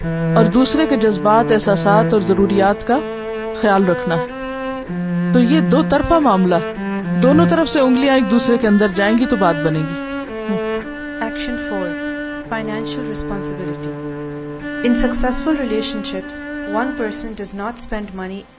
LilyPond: \new Staff \with { instrumentName = "cello" } { \time 4/4 \tempo 4 = 111 e4 a4 d4 e4 | a,4 a2 b4 | c'4 f2 c'8 ais8 | a8 g8 f4 ais4 c'4 |
f'8 e'8 d'4 cis'4 a4 | d'2. d4~ | d2. d'4 | cis'2 d'2 | }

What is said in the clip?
اور دوسرے کے جذبات احساسات اور ضروریات کا خیال رکھنا ہے تو یہ دو طرفہ معاملہ ہے دونوں طرف سے انگلیاں ایک دوسرے کے اندر جائیں گی تو بات بنے گی action four financial responsibility in successful relationships one person does not spend money